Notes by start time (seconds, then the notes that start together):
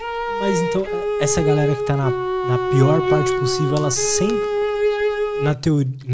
0.00 A#4
0.85 G#4
2.03 F#4
3.95 G#4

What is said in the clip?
Mas então, é, essa galera que está na, na pior parte possível, elas sempre, na teoria,